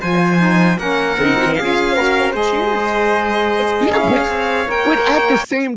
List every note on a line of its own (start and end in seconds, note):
0.00 0.78 F3
0.00 0.37 F4
0.00 0.78 C5
0.00 0.78 G#5
0.37 0.76 D#4
0.77 1.16 A#3
0.77 1.16 C#4
0.77 1.57 A#4
0.77 1.53 F#5
1.16 1.55 C4
1.16 1.58 D#4
1.53 1.97 F4
1.53 1.95 G#4
1.53 2.31 F5
1.59 2.34 C#4
1.95 2.32 F#4
1.95 2.32 A#4
2.32 3.88 G#3
2.32 4.66 G#4
2.32 3.88 C5
2.32 3.91 D#5
3.88 4.27 C#4
3.88 5.44 C#5
3.88 4.70 F5
4.28 4.67 C4
4.66 5.44 A#3
4.66 5.44 A#4
4.66 5.44 G5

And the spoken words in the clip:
at that time. So Major you can't. Baseball's full of cheaters. Let's be yeah, honest. But, but at the same